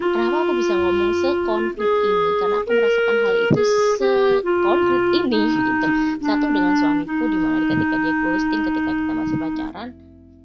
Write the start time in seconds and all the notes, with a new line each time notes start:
0.00 F4
1.76 G#4
2.66 A#4
3.53 G#4
3.98 G4
4.42 F4
5.28 D#4
6.20 D4
7.04 D#4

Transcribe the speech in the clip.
kenapa aku bisa ngomong sekonkret ini? Karena aku merasakan hal itu sekonkret ini gitu. Satu dengan suamiku di mana ketika dia ghosting ketika kita masih pacaran,